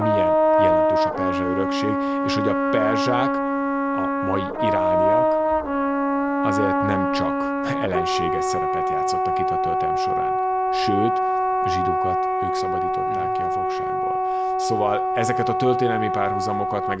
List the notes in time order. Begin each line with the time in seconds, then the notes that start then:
0.00 D#4
1.14 C#4
4.54 D#4
5.63 C#4
7.92 F#4